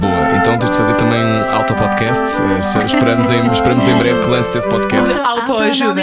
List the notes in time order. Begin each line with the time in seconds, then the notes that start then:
0.00 A3 C4 A4 F5
0.55 B3 D4 G4 D5
1.15 C4 E5
1.71 G3 B3 D5
2.04 A3 C4
2.31 B3 D4
2.57 G3 B3
2.86 C4 E5
3.16 B3
3.44 A3 C5 F5
3.74 G3 E5
4.03 F3 A4 D5
4.61 G3 G4 B4
4.91 F4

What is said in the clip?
Boa, então tens de fazer também um autopodcast. Eh, esperamos, em, esperamos em breve que lances esse podcast. Auto- autoajuda.